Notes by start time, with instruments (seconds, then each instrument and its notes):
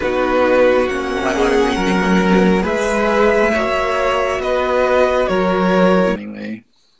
0.00 cello B3, viola D#4, violin F#4 B4
0.87 cello A#3, viola C#4, violin F#5
1.34 violin G#4
1.75 cello F#3, violin A#4
2.61 cello G#3, viola G#4, violin B4 E5
3.53 cello A#3, viola F#4, violin C#5
4.39 cello B3, violin B4 D#5
5.27 cello F#3, violin A#4 C#5
5.95 viola E4